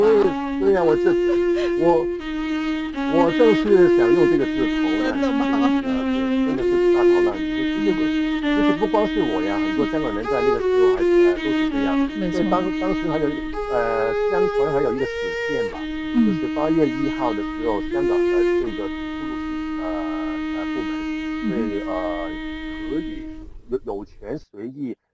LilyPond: \new Staff \with { instrumentName = "viola" } { \time 4/4 \tempo 4 = 82 cis'4 f'2 dis'4 | cis'8 dis'8 f'4 dis'4 cis'4 | c'4 f'4 dis'4. d'8 | dis'2 gis'8 fis'8 f'8 dis'8 |
cis'8 dis'2 gis'4.~ | gis'8 ais'4 dis'2~ dis'8~ | dis'8 f'4 dis'2~ dis'8~ | dis'1 | }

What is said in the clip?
对对呀、啊，我这我。我正是想用这个字“逃难”这个词，对，真的是大逃难。其实不，就是不光是我呀，很多香港人在那个时候还是呃都是这样。没错。当当时还有一个呃，相传还有一个死线吧，就是八月一号的时候，香港的这个出入境呃呃部门会呃可以有有权随意